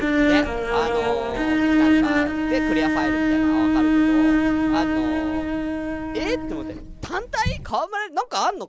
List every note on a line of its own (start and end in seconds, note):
0.00 0.44 D4
0.44 1.35 A#3
1.36 2.04 D#4
2.04 2.26 D4
2.26 6.69 D#4